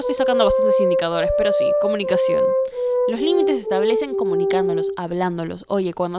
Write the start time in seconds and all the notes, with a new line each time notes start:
0.00 B4
0.15 C5
1.11 D5
2.01 C5
2.72 B4
3.15 G4
3.63 A4
4.08 G4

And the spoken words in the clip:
estoy sacando bastantes indicadores, pero sí, comunicación. Los límites se establecen comunicándolos, hablándolos. Oye, cuando